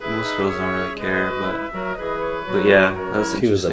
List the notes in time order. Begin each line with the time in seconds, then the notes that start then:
0.00 E4 G#4 B4 E5
0.23 D#4
0.47 C#4 C#5
0.94 G#3 B4 D#5
1.22 F#4
1.45 E4 E5
1.71 F#3 F#4 A#4
1.93 G#4 B4 D#5
1.99 E3
2.20 C#5
2.44 F#3 F#4
2.91 F#2 A#4
3.16 E4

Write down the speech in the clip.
Most girls don't really care, but but yeah, that's She was interesting.